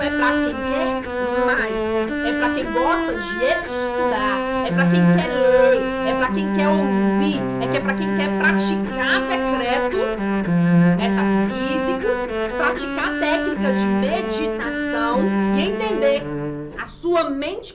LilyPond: \new Staff \with { instrumentName = "cello" } { \time 4/4 \tempo 4 = 115 d'4 c'4 b4 a4 | d'4 e'4 f'4 b4 | c'4 f4 b4 c'4 | g2 c4 g4~ |
g4 c'4. b8 a8 g8 | f4 g4 c'4 b8 a8 | b8 cis'8 d'4 g4 a4 | d'4 g4 a4 d4 | }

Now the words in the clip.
é para quem quer mais, é para quem gosta de estudar, é para quem quer ler, é para quem quer ouvir, é que é para quem quer praticar decretos metafísicos, praticar técnicas de meditação e entender a sua mente